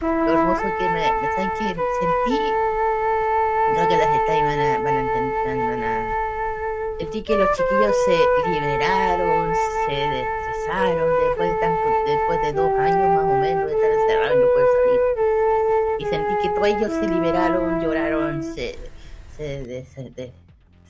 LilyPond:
\new Staff \with { instrumentName = "flute" } { \time 4/4 \tempo 4 = 103 e'4 a'2 b'4 | a'1~ | a'1~ | a'8 d''8 c''8 b'4 a'4.~ |
a'2~ a'8 b'4 a'8~ | a'4. g'2 a'8~ | a'8 b'4. a'4. gis'8~ | gis'4 e'2. | }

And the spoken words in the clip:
lo hermoso que me, saben que sentí, creo que las Stray van a, van a intentar, van a sentí que los chiquillos se liberaron, se destresaron después de tanto, después de dos años más o menos de estar encerrados y no poder salir. Y sentí que todos ellos se liberaron, lloraron, se, se,